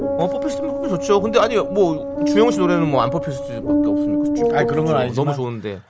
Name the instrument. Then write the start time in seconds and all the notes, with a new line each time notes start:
tuba
0.00 C#4
2.15 D4
2.89 C#4
3.66 D4
4.37 A#3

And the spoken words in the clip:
어, 뽑힐 수 있으면 뽑히면 좋죠. 근데 아니 뭐 주영훈 씨 노래는 뭐 안 뽑힐 수밖에 없습니까? 쭉 아니, 그런 건. 아니지만 너무 좋은데.